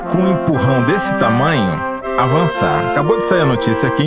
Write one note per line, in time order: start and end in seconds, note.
0.00 0.52 F3
0.00 0.54 A3
0.00 0.52 C4
0.00 0.50 F4
0.52 0.78 E3
0.52 1.27 C4
0.52 2.02 G4
0.52 1.04 C5
0.78 1.03 C3
1.04 1.50 G3
1.04 1.53 D5
1.27 1.53 B3
1.50 2.01 C3
1.50 2.02 C4
1.50 2.01 C5
2.01 2.28 C4
2.01 2.52 G4
2.01 3.03 C5
2.01 2.51 E5
2.28 2.53 A#3
2.53 3.04 A3
2.53 3.55 F4
2.53 3.03 F5
3.03 4.03 A#3
3.03 3.40 A#4
3.03 3.53 D5
3.41 3.53 A4
3.54 4.03 E4
3.54 4.03 G4
3.54 4.03 C5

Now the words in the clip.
com um empurrão desse tamanho avançar. Acabou de sair a notícia aqui,